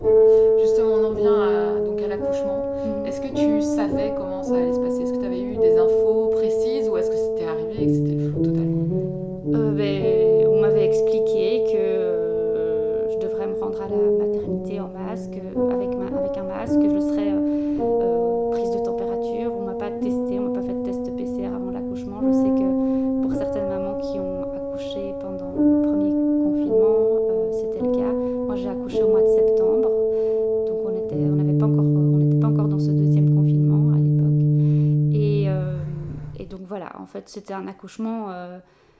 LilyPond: \new Staff \with { instrumentName = "tuba" } { \time 4/4 \tempo 4 = 54 a4 gis4 cis'4 d'8 cis'8 | b4 a2 d8 e8 | fis8 d8 a2.~ | a8 gis8 fis4 b8 cis'8 d'4 |
ais2 b2 | c'4 cis'2 d'4 | a4 b4 a2 | d1 | }